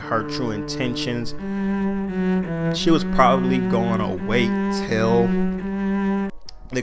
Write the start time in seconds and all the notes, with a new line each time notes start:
0.01 D3
1.38 G3
2.08 F#3
2.46 E3
2.78 F#3
4.19 G3
4.88 F#3
5.61 G3